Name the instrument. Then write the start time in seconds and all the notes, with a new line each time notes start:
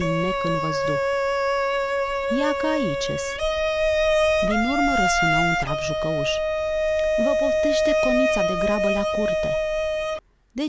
violin
0.00 C#5
3.39 D#5
4.51 F5
5.66 D#5